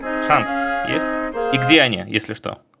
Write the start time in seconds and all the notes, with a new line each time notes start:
0.00 C4 D#4 G#4 D#5
0.41 C#4 F5
0.87 C4 D#4 D#5
1.32 A#3 G#4 C5 F5
1.55 G#3